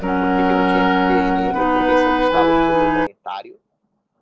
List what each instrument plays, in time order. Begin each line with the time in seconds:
0.00 bassoon F#3, clarinet C#4, oboe A#4, flute F#5
1.52 bassoon B3, clarinet D#4, oboe B4
2.29 bassoon E3, clarinet E4, flute G#5
2.70 clarinet D#4